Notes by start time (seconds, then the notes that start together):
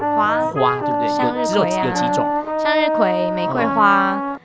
0.00 D4
0.25 D#4
0.55 G#4
0.80 D4
1.34 D#4
1.93 D4
2.45 D#4
3.56 C#4